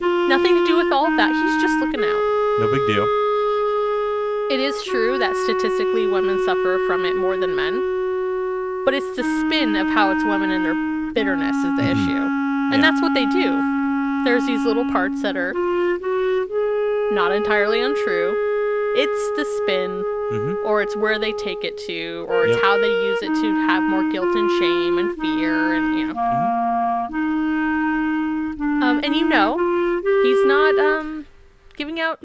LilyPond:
\new Staff \with { instrumentName = "clarinet" } { \time 4/4 \tempo 4 = 62 f'4 dis'4 gis'2~ | gis'4 fis'2.~ | fis'4. dis'2 cis'8~ | cis'1 |
f'8 fis'8 gis'2.~ | gis'2. ais'4 | dis'4 f'4 dis'4 ais4 | dis'4. d'8 dis'8 f'8 g'4 | }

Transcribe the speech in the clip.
nothing to do with all of that. He's just looking out. No big deal. It is true that statistically women suffer from it more than men, but it's the spin of how it's women and their bitterness is the mm-hmm. issue, and Yeah. that's what they do. There's these little parts that are not entirely untrue. It's the spin Mm-hmm. or it's where they take it to, or it's Yep. how they use it to have more guilt and shame and fear, and you know. Mhm. Um, and you know, he's not um giving out.